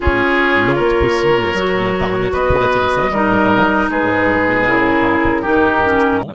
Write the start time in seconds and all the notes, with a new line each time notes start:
0.00 C#4 F4 G#4 C#5
0.75 A#3 A#4
1.53 F#3 F#4
2.32 B3 B4 D#5
3.09 G3 D#4 A#4
3.89 G#3 G#4 B4
4.66 C#3 E4 A#4
5.41 D#3 D#4 G4
5.84 C#4